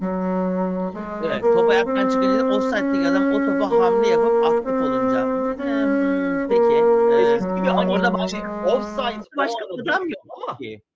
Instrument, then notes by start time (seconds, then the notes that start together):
bassoon
0.00 F#3
0.93 G#3
1.41 A#3
1.85 C4
2.74 C#4
3.69 A#3
4.64 C4
5.56 C#4
6.48 A#3
7.38 F#3
8.30 G#3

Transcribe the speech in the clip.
Evet. Top ayaktan çıkınca da offside'deki adam o topa hamle yapıp aktif olunca hmm, hmm peki. Ee, Eskisi gibi hani orada başka offside başka adam yok ama ki.